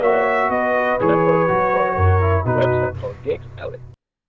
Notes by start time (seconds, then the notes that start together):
0.00 A#3 F#4 C#5 E5
0.49 B3 B4 D#5
0.99 E3 G#4 C#5
1.48 F#3 F#4
1.96 F#2 A#4
2.20 E4
2.45 B2 D#4 F#4 B4